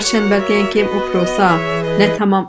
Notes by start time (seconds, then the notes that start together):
0.00 A#3 F#4 C#5 F#5
0.38 E5
0.75 B3 B4 D#5
1.12 D#5
1.47 E3 G#4 C#5 E5
1.83 B4 D#5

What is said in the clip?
چند بلکه اینکیم او پروسا نه تمام